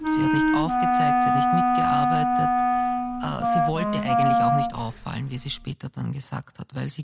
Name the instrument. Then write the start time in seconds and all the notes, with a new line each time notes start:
clarinet
0.00 D#4
0.64 B3
3.37 A#3
3.71 G#3
4.04 A#3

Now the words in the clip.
Sie hat nicht aufgezeigt, sie hat nicht mitgearbeitet. Äh, sie wollte eigentlich auch nicht auffallen, wie sie später dann gesagt hat, weil sie